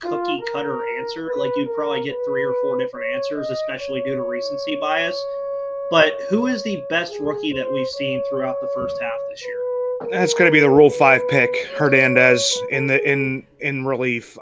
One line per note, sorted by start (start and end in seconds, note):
0.03 0.39 F4
0.39 1.22 A#4
1.26 1.65 B4
1.65 2.07 A#4
2.09 2.92 B4
2.93 3.34 C#5
3.34 3.76 D#5
3.77 7.08 C#5
7.08 7.50 G#4
7.51 7.91 C5
7.91 9.37 C#5
9.41 10.02 B4
10.02 10.84 A#4
10.84 11.67 B4
11.67 12.50 C#5
12.50 12.71 B4
12.72 12.90 A4
12.90 13.32 G#4